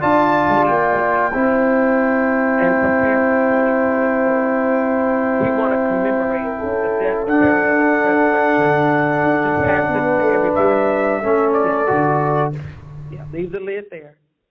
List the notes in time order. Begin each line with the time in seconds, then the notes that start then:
0.00 D4 F4 D5 A5
0.65 A#3 G5
1.33 C4 E4 C5
6.43 A#4
6.59 C#4 A4
7.25 D4 F#5
8.57 D3
9.23 D4
9.58 C#4
9.88 B3 B4
10.20 A3
10.55 G3 E5
11.22 A3 C#4 A4
11.52 D5
11.86 D3 F#4